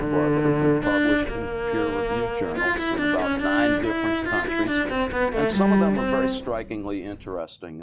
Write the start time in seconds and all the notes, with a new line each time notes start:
0.00 D3
0.82 D4
1.28 A#3
2.56 F4
2.78 E4
2.97 D4
3.22 C#4
3.39 D4
3.83 E4
4.25 F4
4.47 E4
4.67 D4
4.89 C4
5.11 B3
5.32 A3
5.54 G3
5.96 C4